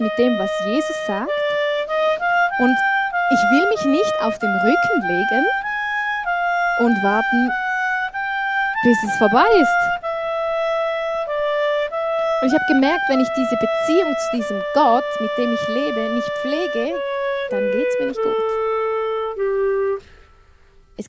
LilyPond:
\new Staff \with { instrumentName = "clarinet" } { \time 4/4 \tempo 4 = 96 dis''2 d''4 dis''8 f''8 | g''4 f''4 dis''4 f''4 | g''4 gis''4 f''4 g''4 | fis''4 g''4 a''8 g''8 f''4 |
e''2 d''4 e''4 | fis''8 g''8 e''2 d''4~ | d''2. cis''4 | b'4 a'2 g'4 | }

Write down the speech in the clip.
mit dem, was Jesus sagt. Und ich will mich nicht auf den Rücken legen und warten, bis es vorbei ist. Und ich habe gemerkt, wenn ich diese Beziehung zu diesem Gott, mit dem ich lebe, nicht pflege, dann geht es mir nicht gut. Es